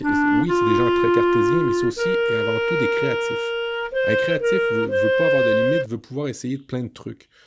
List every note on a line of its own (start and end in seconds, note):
0.00 0.46 D4
0.46 1.92 F4
1.96 3.91 A#4
3.91 4.40 C5
4.40 4.88 A#4
4.88 5.86 C5